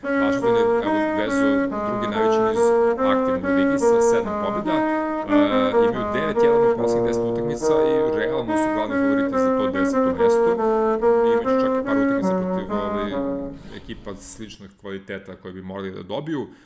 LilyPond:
\new Staff \with { instrumentName = "bassoon" } { \time 4/4 \tempo 4 = 142 cis'4 ais4 dis'4 cis'4 | gis4 a4 ais4 c'4 | cis'4 ais4 gis4 dis'4~ | dis'8 d'8 c'8 ais8 gis4 ais4 |
ais,2 dis2 | dis'4 cis'4 c'4 cis'8 c'8 | ais4 a4 ais4 c'4 | cis'4 fis4 gis4 cis4 | }